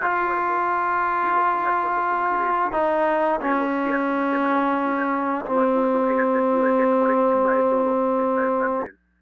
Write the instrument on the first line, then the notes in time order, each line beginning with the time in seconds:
trombone
0.02 F4
2.71 D#4
3.40 C#4
5.45 C4